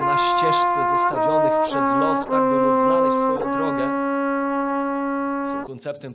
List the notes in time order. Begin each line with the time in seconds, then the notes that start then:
0.00 F4
1.14 D#4
1.69 C#4
2.26 C4
3.41 C#4